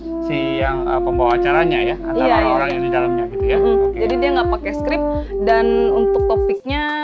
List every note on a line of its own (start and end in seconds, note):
0.00 0.66 E4
0.68 1.98 F4
1.98 2.63 E4
2.63 3.29 F4
3.31 3.93 G4
3.93 4.59 F4
4.60 5.26 D4
5.29 6.60 G4